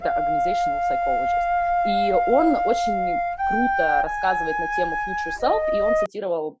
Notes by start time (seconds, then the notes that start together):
0.00 F5
3.37 G5
4.03 G#5
5.39 D#5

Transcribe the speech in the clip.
это organizational psychologist. И он очень круто рассказывает на тему future self, и он цитировал